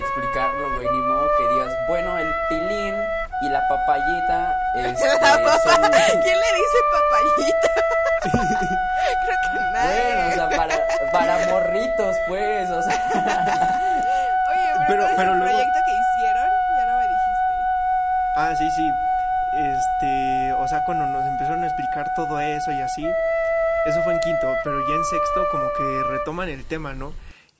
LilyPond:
\new Staff \with { instrumentName = "flute" } { \time 4/4 \tempo 4 = 73 cis''4 d''4 e''2 | fis''2 e''2 | d''4 e''4 fis''2~ | fis''4 e''2 fis''4~ |
fis''1~ | fis''1~ | fis''1 | e''2 d''2 | }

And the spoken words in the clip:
explicarlo, güey, ni modo que digas, bueno, el pilín y la papayita, este, La papá- son... ¿Quién le dice papayita? Creo que nadie. Bueno, o sea, para, para morritos, pues, o sea... Oye, pero, Pero- ¿cuál es pero el luego- proyecto que hicieron? Ya no me dijiste. Ah, sí, sí. Este, o sea, cuando nos empezaron a explicar todo eso y así, eso fue en quinto, pero ya en sexto como que retoman el tema, ¿no?